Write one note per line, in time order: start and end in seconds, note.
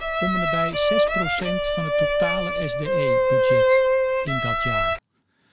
0.00 0.71 E5
0.73 1.08 D5
1.08 1.23 E5
1.23 1.41 F5
1.44 2.84 D5
2.84 4.26 C5
4.26 4.98 E5